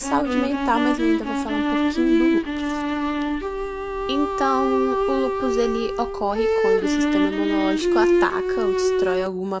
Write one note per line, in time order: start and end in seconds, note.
0.01 0.25 C#4
0.25 0.49 B3
0.50 0.73 C#4
0.73 0.98 D4
0.98 1.22 E4
1.22 1.47 C#4
1.48 1.94 D4
1.94 2.43 E4
2.45 3.41 D4
3.41 6.33 G4
6.34 6.82 A4
6.82 7.31 D4
7.31 7.79 D#4
7.80 8.29 F4
8.30 9.26 F#4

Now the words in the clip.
saúde mental, mas eu ainda vou falar um pouquinho do lupus. Então, o lupus ele ocorre quando o sistema imunológico ataca ou destrói alguma